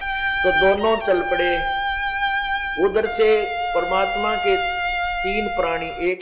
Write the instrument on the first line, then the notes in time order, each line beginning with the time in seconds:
violin
0.00 G5
0.79 A#5
1.00 G5
3.04 F5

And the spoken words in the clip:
तो दोनों चल पड़े। उधर से परमात्मा के तीन प्राणी एक